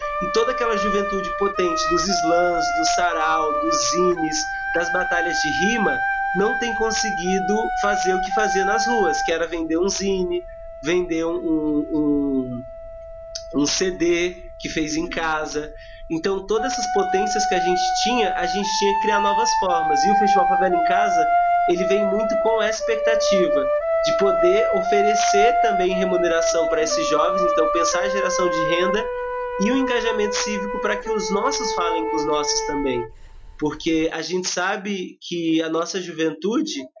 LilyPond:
\new Staff \with { instrumentName = "flute" } { \time 4/4 \tempo 4 = 58 d''4. dis''8 f''4 d''4 | g''2. fis''4 | g''4 e''2.~ | e''1 |
fis''2 a''4 g''4 | f''4 e''4 d''4 e''4 | f''4 e''4 d''4 c''4 | b'2 a'2 | }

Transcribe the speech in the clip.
e toda aquela juventude potente dos slams, do sarau, dos zines, das batalhas de rima, não tem conseguido fazer o que fazia nas ruas, que era vender um zine, vender um, um, um CD que fez em casa. Então, todas essas potências que a gente tinha, a gente tinha que criar novas formas. E o Festival Favela em Casa, ele vem muito com essa expectativa de poder oferecer também remuneração para esses jovens, então pensar a geração de renda e o engajamento cívico para que os nossos falem com os nossos também. Porque a gente sabe que a nossa juventude